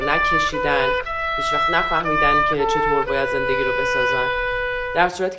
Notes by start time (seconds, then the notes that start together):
0.00 D5
0.52 B4
1.05 E5
2.04 D5
2.57 A4
3.06 B4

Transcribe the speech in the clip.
نکشیدن هیچ وقت نفهمیدن که چطور باید زندگی رو بسازن. در صورتی